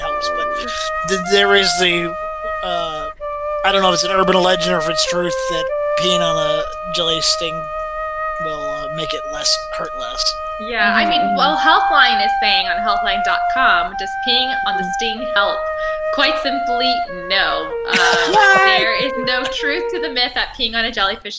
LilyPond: \new Staff \with { instrumentName = "flute" } { \time 4/4 \tempo 4 = 95 d''4 dis''4 f''4 dis''4~ | dis''4 d''2 dis''4 | c''4 d''4. dis''4.~ | dis''1~ |
dis''4 f''4 g''2 | f''2 g''2 | dis''2 f''4 cis''4 | ais'4 c''2 ais'4 | }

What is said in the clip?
helps. But th- there is the uh, I don't know if it's an urban legend or if it's truth that peeing on a jelly sting will uh, make it less hurt less. Yeah, I Mhm, mean, mhm. well, Healthline is saying on healthline.com, does peeing on the sting help? Quite simply, no. Um, there is no truth to the myth that peeing on a jellyfish